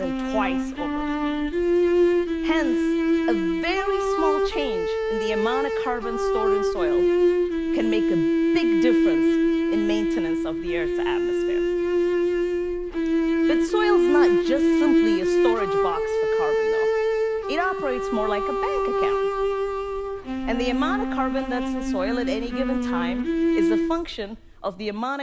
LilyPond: \new Staff \with { instrumentName = "viola" } { \time 4/4 \tempo 4 = 80 c'4 d'4 f'4 e'4~ | e'4 g'4 a'2 | g'4 f'4 e'2~ | e'2~ e'16 f'4.~ f'16~ |
f'4~ f'16 e'4 f'4 e'8.~ | e'16 f'8 g'8 a'2 g'8.~ | g'2. c'4~ | c'2 b4 e'4 | }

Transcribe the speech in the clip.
then twice over. Hence, a very small change in the amount of carbon stored in soil can make a big difference in maintenance of the Earth's atmosphere. But soil's not just simply a storage box for carbon, though. It operates more like a bank account. And the amount of carbon that's in soil at any given time is a function of the amount